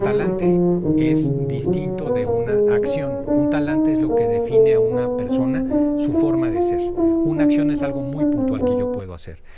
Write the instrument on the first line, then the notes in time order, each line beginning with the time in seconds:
tuba
0.00 G#3
0.21 F#3
0.40 F3
0.84 D#3
1.22 C#3
1.66 F#3
2.05 B3
2.25 A#3
2.46 G#3
2.83 C#4
3.27 D4
3.67 D#4
4.09 A#3
4.50 A3
4.90 B3
5.28 C4
5.70 D4
6.13 E4
6.54 F4
6.97 E4
7.36 D4
7.77 C#4
8.18 D4
8.37 C4
8.60 B3